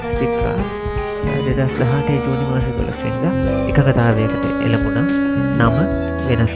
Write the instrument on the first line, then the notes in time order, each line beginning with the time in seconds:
double bass
0.00 A#3
0.59 G#3
1.78 A#3
2.94 C4
4.13 C#4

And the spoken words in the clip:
සිප්‍රාස් දෙදස් දහටේ ජූනි මාසි දොළස් වෙනිද එකකතාවයකට එළමුණ නම වෙනස්